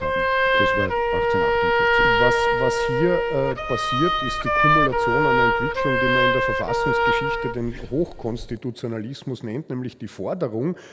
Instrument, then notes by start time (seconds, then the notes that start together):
oboe
0.00 C5
0.89 A#4
3.56 D#5
4.44 D5
4.91 A#4
5.75 C5
6.67 A#4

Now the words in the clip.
haben. Das war 1848. Was, was hier äh, passiert, ist die Kumulation einer Entwicklung, die man in der Verfassungsgeschichte den Hochkonstitutionalismus nennt, nämlich die Forderung,